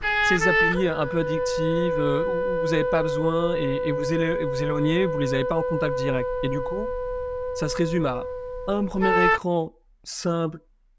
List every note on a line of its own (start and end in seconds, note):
0.02 0.40 G#4
0.40 0.75 A4
0.75 9.00 B4
9.00 9.38 A4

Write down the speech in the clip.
ces applis un peu addictives euh, où vous n'avez pas besoin et, vous, éloignez, vous ne les avez pas en contact direct. Et du coup, ça se résume à un premier écran simple